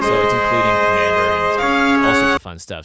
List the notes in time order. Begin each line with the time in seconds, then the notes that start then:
0.00 G#3 G#4 C5 D#5
1.57 C#4 C#5 F5
2.02 F#5